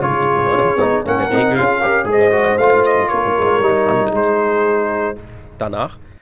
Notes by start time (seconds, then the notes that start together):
0.00 C#3 F4 G#4 C#5
0.54 C#4
0.76 B3 D#4
1.05 A#3 C#4 A#4 F#5
1.30 C4 D#4
1.55 C#4 F4 G#4 F5
1.79 G4 A#4
2.05 G#3 G#4 C5
2.11 D#5
2.31 F#4
2.57 A3 F4 F5
2.85 D#5
3.07 A#3 A#4 C#5
3.37 G#3
3.60 G3 D#4
4.11 G#3 G#4 C5